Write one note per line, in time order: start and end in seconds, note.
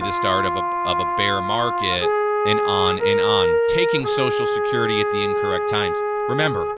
0.00 1.99 F4
2.00 3.00 G#4
3.00 4.00 A#4
4.03 6.77 G#4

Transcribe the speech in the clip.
the start of a, of a bear market, and on and on. Taking Social Security at the incorrect times. Remember,